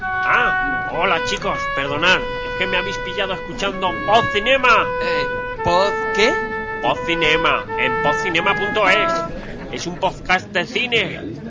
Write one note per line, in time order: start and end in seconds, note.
0.00 0.93 F#4
0.93 1.39 B4
1.40 1.85 C#5
1.85 3.71 B4
3.72 4.64 C#5
4.64 5.57 B4
5.57 6.94 A4
6.94 7.64 B4
7.67 8.35 A4
8.35 8.82 G#4
8.84 9.30 E4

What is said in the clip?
Ah, hola chicos, perdonad, es que me habéis pillado escuchando Pod Cinema. Eh, ¿Pod qué? Pod Cinema, en podcinema.es. Es un podcast de cine.